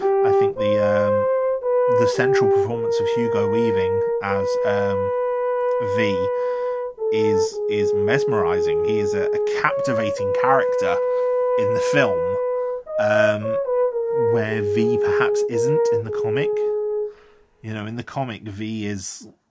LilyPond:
\new Staff \with { instrumentName = "horn" } { \time 4/4 \tempo 4 = 112 g'4 c''2 b'4 | g'4 ais'2. | b'1~ | b'4 a'4 gis'2~ |
gis'2 cis''4 b'4~ | b'1 | dis''4 cis''8 b'8 ais'4 gis'4~ | gis'4 ais'4 gis'2 | }